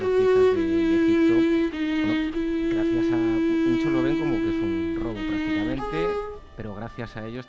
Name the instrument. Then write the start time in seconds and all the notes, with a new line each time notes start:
viola
0.00 F#4
0.55 E4
1.72 D#4
2.34 E4
5.15 D#4
5.78 G#4